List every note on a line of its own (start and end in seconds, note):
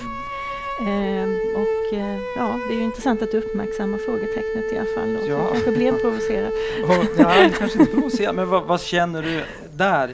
0.00 1.00 C#5
1.01 1.99 A4
1.99 2.99 B4
3.00 9.00 A4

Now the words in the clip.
Mm. Eh, och eh, ja, det är ju intressant att du uppmärksammar frågetecknet i alla fall. Då. Ja. Jag kanske blev provocerad. ja, kanske inte provocerad, men vad, vad, känner du där?